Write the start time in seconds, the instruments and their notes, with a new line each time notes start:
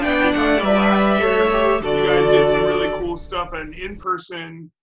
0.00 cello B3, viola D4, violin D5 G5
0.32 cello A3, violin F#5
0.62 cello G3, viola B4, violin E5
1.19 cello A3, viola A4, violin C#5
1.52 viola G4
1.80 cello D3, viola F#4, violin A4 D5